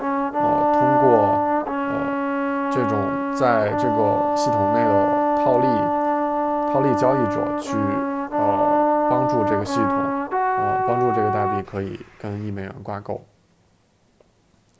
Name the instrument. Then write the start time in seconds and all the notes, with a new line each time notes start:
trombone
0.00 C#4
0.32 D4
1.67 C#4
3.67 D4
7.65 C#4
8.30 D4
9.64 C#4
10.31 F#4